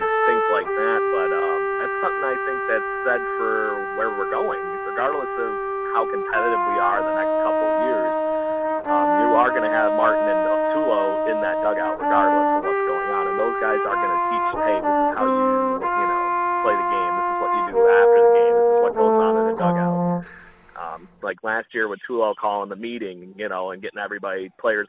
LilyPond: \new Staff \with { instrumentName = "trombone" } { \time 4/4 \tempo 4 = 95 a'4 g'2.~ | g'1~ | g'2 f'4 dis'4~ | dis'2 d'4 dis'4~ |
dis'2. d'4 | g'2 f'4 dis'8 d'8 | c'4 f'2. | ais2 a4 f4 | }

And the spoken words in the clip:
things like that. But um, that's something I think that's said for where we're going, regardless of how competitive we are the next couple of years um, you are going to have Martin and Tulo in that dugout regardless of what's going on, and those guys are going to teach, hey, this is how you, you know, play the game. This is what you do after the game. This is what goes on in the dugout. Um, like last year with Tulo calling the meeting, you know, and getting everybody players